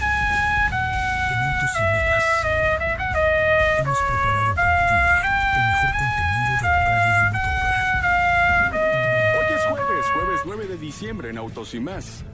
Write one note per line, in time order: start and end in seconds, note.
0.00 0.70 G#5
0.71 1.74 F#5
1.74 2.43 E5
2.43 2.77 D#5
2.79 2.97 E5
2.98 3.14 F#5
3.14 3.84 D#5
3.85 4.55 C#5
4.56 5.23 F5
5.23 5.92 G5
5.92 6.62 G#5
6.62 7.32 F5
7.33 8.01 F#5
8.01 8.71 F5
8.71 9.76 D#5
9.77 10.47 C#5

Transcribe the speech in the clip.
En Autos y más, hemos preparado para ti el mejor contenido de la radio del motor. Hoy es jueves, jueves 9 de diciembre en Autos y más.